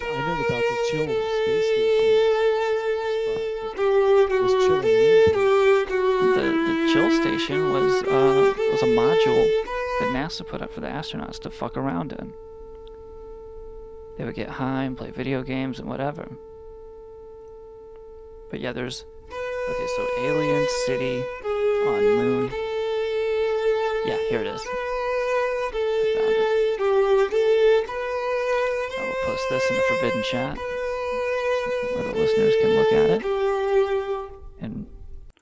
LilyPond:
\new Staff \with { instrumentName = "violin" } { \time 4/4 \tempo 4 = 56 ais'4 a'2~ a'8 g'8 | fis'8 a'8 g'8 fis'8 e'4 fis'8 g'8 | a'4 b'8 a'2~ a'8~ | a'1~ |
a'2 b'2 | gis'4 a'2 b'4 | a'4 g'8 a'8 b'4 c''4~ | c''8 b'4. a'4 g'4 | }